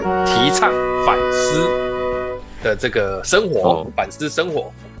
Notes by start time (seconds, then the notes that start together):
0.00 F#3 F#4 A#4 F#5
0.60 B3 B4 D#5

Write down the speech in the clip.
提倡反思的这个生活，哦、反思生活，